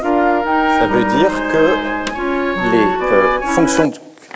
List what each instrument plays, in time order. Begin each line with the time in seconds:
0.00 bassoon D4, clarinet F4, oboe A#4, flute F5
0.44 bassoon D#4, clarinet D#4, flute G5
0.87 bassoon G3, flute A#5
1.27 bassoon G#3, oboe C5, flute G#5
2.14 bassoon C#4, clarinet F4, oboe C#5
2.55 bassoon F#3, clarinet F#4, flute A5
2.98 bassoon B3, oboe D5, flute G#5
3.40 bassoon C#4, clarinet E4, oboe C#5
3.64 oboe B4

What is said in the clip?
ça veut dire que les euh, fonctions